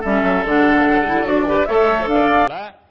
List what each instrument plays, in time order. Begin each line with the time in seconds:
0.00 bassoon G3, clarinet C#4, oboe A4, flute E5
0.23 bassoon F#3
0.44 bassoon D3, clarinet D4, flute F#5
1.05 clarinet E4
1.24 bassoon D4, clarinet F#4, flute D5
1.47 clarinet G4, oboe B4
1.65 bassoon A3, clarinet A4, oboe C#5, flute E5
2.06 bassoon D4, flute F5
2.14 oboe D5